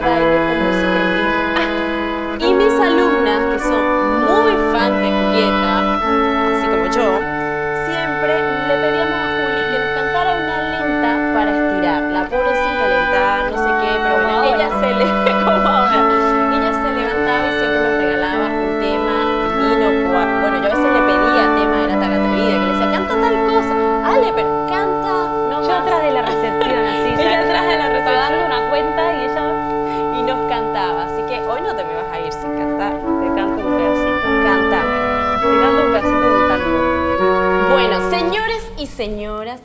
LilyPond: <<
  \new Staff \with { instrumentName = "oboe" } { \time 4/4 \tempo 4 = 50 b'2 cis''4 d''4 | e''2 fis''2~ | fis''2~ fis''16 g''4 fis''8.~ | fis''16 e''2 fis''4 e''8.~ |
e''4~ e''16 d''4 e''4.~ e''16~ | e''16 fis''2.~ fis''8.~ | fis''1~ | fis''4 e''4 d''8 cis''4. | }
  \new Staff \with { instrumentName = "oboe" } { \time 4/4 gis'2 fis'2 | b'4 a'2.~ | a'2~ a'16 b'4 fis'8.~ | fis'16 b'4 a'2~ a'8 b'16~ |
b'16 a'8 g'8 fis'4 b'4 a'8.~ | a'1~ | a'1 | d''4. cis''8 b'4 ais'4 | }
  \new Staff \with { instrumentName = "saxophone" } { \time 4/4 e'2 cis'4 d'4~ | d'4 cis'4 d'2~ | d'1~ | d'4~ d'16 cis'4 d'4.~ d'16~ |
d'16 cis'4 d'2 cis'8.~ | cis'16 d'2.~ d'8.~ | d'2.~ d'8 e'8 | d'8 cis'8 b8 cis'8 d'8 e'8 fis'4 | }
  \new Staff \with { instrumentName = "bassoon" } { \time 4/4 e8 fis8 gis4 ais4 b8 a8 | g4 a4 d2~ | d4 d'4~ d'16 b4 a8.~ | a16 g4 a4 d4 a8.~ |
a4~ a16 b8 a8 g4 a8.~ | a16 d2.~ d8.~ | d2. d'8 cis'8 | b8 a8 gis8 ais8 b4 fis4 | }
>>